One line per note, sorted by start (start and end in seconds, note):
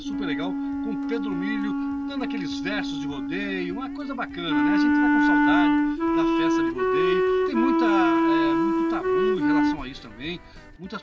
0.00 4.47 C#4
4.47 5.97 D4
5.97 6.72 E4
6.75 7.50 F#4
7.51 8.99 E4
8.99 9.37 F#4
9.37 9.74 D4